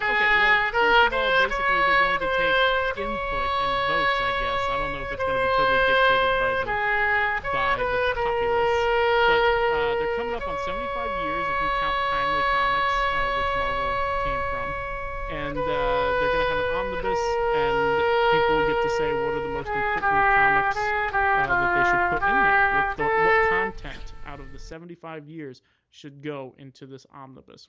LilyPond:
\new Staff \with { instrumentName = "oboe" } { \time 4/4 \tempo 4 = 81 gis'4 ais'8 c''8 cis''4 c''4 | cis''2. c''4~ | c''4 gis'4 cis''8 b'8 ais'4~ | ais'2 cis''2~ |
cis''1~ | cis''4 b'2 ais'4~ | ais'2~ ais'8 gis'8 g'4 | gis'8 g'8 f'4 g'4 a'4 | }